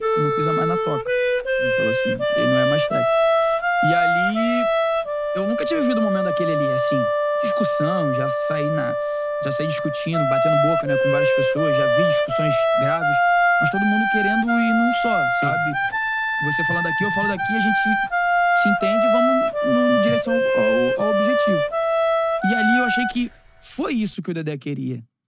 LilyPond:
\new Staff \with { instrumentName = "clarinet" } { \time 4/4 \tempo 4 = 83 a'4. b'8 c''4 d''4 | e''4 f''4 e''4 d''4~ | d''1~ | d''2 e''4 c''4 |
d''4 e''4 f''4 g''4 | f''4.~ f''16 g''16 a''2 | g''4 f''4 e''4 d''4 | c''4 d''4 e''4 fis''4 | }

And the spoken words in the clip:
ele não pisa mais na toca. Ele falou assim, ele não é mais técnico. E ali eu nunca tinha vivido um momento daquele ali, assim, discussão, já saí na já saí discutindo, batendo boca, né, com várias pessoas, já vi discussões graves, mas todo mundo querendo ir num só, sabe? Você falando daqui, eu falo daqui, a gente se, entende e vamos no, no direção ao, ao- objetivo. E ali eu achei que foi isso que o Dedé queria.